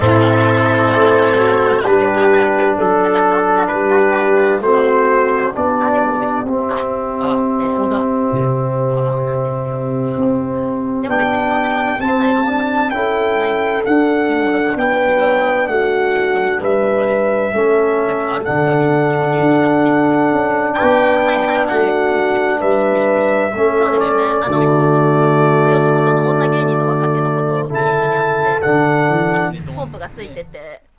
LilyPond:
<<
  \new Staff \with { instrumentName = "trumpet" } { \time 4/4 \tempo 4 = 65 a'2 b'4 a'4 | b'4 c''4 d''4 e''4~ | e''1 | g''4 a''4 g''4 fis''4 |
g''4 fis''4 e''2 | fis''2~ fis''8 g''4 fis''8~ | fis''8 e''4. d''2~ | d''2 a''4 fis''4 | }
  \new Staff \with { instrumentName = "horn" } { \time 4/4 e'4. fis'8 g'4 a'4 | g'4 fis'4 g'2~ | g'1~ | g'2 a'2 |
b'4 fis'4 b'4 a'4~ | a'2~ a'8 b'4 fis'8~ | fis'8 b'4 a'4 fis'4.~ | fis'2 a'2 | }
  \new Staff \with { instrumentName = "trombone" } { \time 4/4 c'2 d'2~ | d'4 c'4 d'4 c'4~ | c'1 | d'4 c'8 d'8 e'4 d'4~ |
d'2. cis'4 | d'1~ | d'4. cis'4 a4.~ | a2 e'4 d'4 | }
  \new Staff \with { instrumentName = "tuba" } { \time 4/4 a,4 a4 g4 fis4 | g4 a4 b4 c'4~ | c'4 c2 c'4 | b4 c'4 cis'4 d'4 |
b4 a4 g4 a4 | d4 d'4 cis'8 b4 a8~ | a8 g4 a4 d4.~ | d2 cis4 d8 e8 | }
>>